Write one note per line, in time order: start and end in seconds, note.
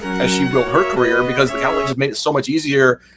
0.00 0.51 F#3
0.00 0.49 C#4
0.00 0.48 A#4
0.00 0.73 F#5
0.49 0.97 A#3
0.49 1.45 F#4
0.49 0.96 C#5
0.74 0.96 E5
0.96 1.45 B3
0.96 1.44 B4
0.96 1.44 D#5
1.47 1.93 C#4
1.47 1.93 G#4
1.47 1.93 C#5
1.47 1.93 E5